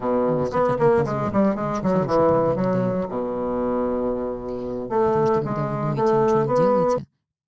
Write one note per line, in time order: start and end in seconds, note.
0.00 0.49 B2
0.51 0.77 B3
0.78 1.04 A#3
1.05 1.31 G#3
1.32 1.55 G3
1.55 1.81 G#3
1.82 2.06 F#3
2.06 2.55 E3
2.55 3.07 F#3
3.08 4.89 B2
4.89 5.41 A3
5.45 5.95 G#3
5.95 6.46 A3
6.46 6.98 B3